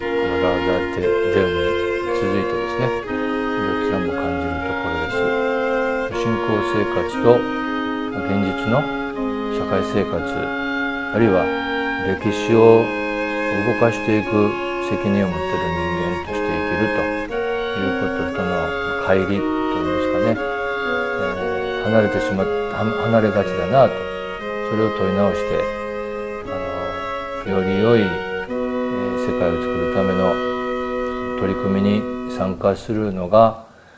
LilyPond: <<
  \new Staff \with { instrumentName = "oboe" } { \time 4/4 \tempo 4 = 59 ais'4 c''4 cis''4 dis''4 | f''2 cis''4 dis''4 | f''4 dis''4 f''4 g''4 | gis''2. ais''4 |
gis''4 fis''4 f''4 dis''4 | f''4 fis''4 f''4 dis''4~ | dis''2 e''4 fis''4 | dis''1 | }
  \new Staff \with { instrumentName = "violin" } { \time 4/4 f'4 c''4. ais'8 gis'4~ | gis'8 ais'8 c''4 ais'4. gis'8~ | gis'2. ais'4 | c''2 cis''2 |
c''4 cis''2 ais'8 c''8 | cis''4. c''8 cis''2 | c''2 cis''4 ais'4 | b'1 | }
  \new Staff \with { instrumentName = "clarinet" } { \time 4/4 cis'4 f'2 dis'4 | cis'4 c'4 f'4 dis'4 | cis'4 gis4 cis'2 | dis'2 f'4 fis'8 f'8 |
dis'4 ais'4 gis'4 fis'4 | gis'4 fis'8 dis'8 gis'4 ais'4 | gis'2. ais'4 | fis'1 | }
  \new Staff \with { instrumentName = "tuba" } { \time 4/4 ais4 a4 ais4 c'4 | cis'4 a4 ais4 c'4 | cis'4 c'4 cis'4 ais4 | gis2 cis'4 fis4 |
gis4 ais8 c'8 cis'4 dis'4 | cis'8 b8 ais4 gis4 fis4 | gis2 cis'4 fis4 | b1 | }
>>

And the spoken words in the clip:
このラウダーテ・デウムに続いてですねどちらも感じるところです。信仰生活と現実の社会生活あるいは歴史を動かしていく責任を持っている人間として生きるということとの乖離というんですかね、えー、離れてしま離れがちだなと。それを問い直してあのより良い世界を作るための取り組みに参加するのが